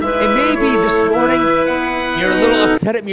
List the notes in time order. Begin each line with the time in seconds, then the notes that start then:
0.00 G#3 E4 B4 E5
0.54 A3 A4 C#5
1.12 E3 B4 E5
1.65 B3 F#5
2.23 B2 D#4
2.52 A4